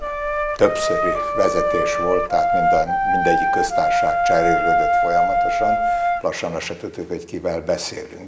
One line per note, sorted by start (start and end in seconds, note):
0.00 0.57 D5
0.58 1.14 D#5
1.14 2.27 D5
2.28 2.85 F5
2.85 3.69 G5
3.69 6.23 F5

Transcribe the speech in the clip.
többszöri vezetés volt, tehát minden, mindegyik köztársaság cserélődött folyamatosan, lassan azt se tudtuk, hogy kivel beszélünk.